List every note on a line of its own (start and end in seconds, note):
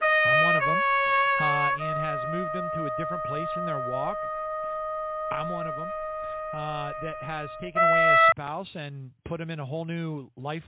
0.01 0.60 D#5
0.60 1.78 C#5
1.78 7.72 D#5
7.75 8.32 E5